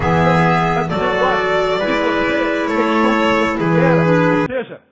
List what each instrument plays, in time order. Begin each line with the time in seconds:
0.00 double bass E3, clarinet B3, trumpet G#4, violin E5
0.89 double bass F#3, clarinet F#4, trumpet A4, violin D5
1.79 double bass G#3, clarinet E4, trumpet B4
2.67 double bass A3, trumpet A4, violin C#5
3.59 double bass E3, trumpet G#4, violin B4
4.04 clarinet D4